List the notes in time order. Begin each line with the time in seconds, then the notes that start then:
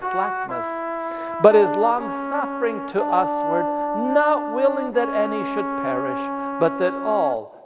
0.01 F#4
0.49 E4
1.48 D4
1.98 C#4
2.96 D4
4.92 C#4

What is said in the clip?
slackness, but is long suffering to usward, not willing that any should perish, but that all